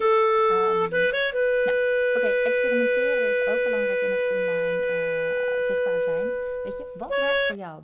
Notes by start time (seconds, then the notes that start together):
0.00 A4
0.91 B4
1.13 C#5
1.32 B4
7.09 C#5